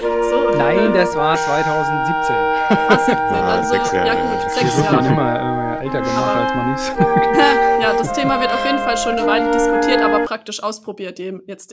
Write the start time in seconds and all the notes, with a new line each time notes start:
0.00 A#3 F4 A#4 D5
1.11 D#3 D#4 G5
4.71 D#4
5.83 C4 C5 G#5
6.94 A#3 G4 G5
8.04 G#3 C5 F5
9.18 A#3 D4 A#4
9.72 G#4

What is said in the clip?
so, Nein, äh, das war 2017. Ah, 17, ah, also, sechs Jahre. ja gut, sechs Jahre. man immer äh, älter gemacht, aber, als man ist. ja, das Thema wird auf jeden Fall schon eine Weile diskutiert, aber praktisch ausprobiert, jetzt